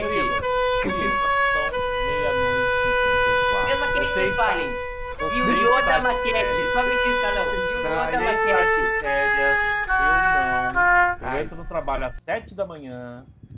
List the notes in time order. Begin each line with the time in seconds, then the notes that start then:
0.00 C#5
0.41 B4
0.88 C#5
1.71 B4
5.18 C#5
6.02 B4
8.18 A4
9.04 G#4
9.87 F#4
10.73 F4